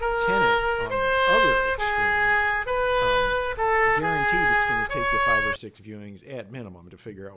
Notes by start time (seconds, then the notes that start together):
0.00 A#4
0.89 C5
1.78 G#4
2.66 B4
3.57 A4
4.01 G#4
4.89 C#5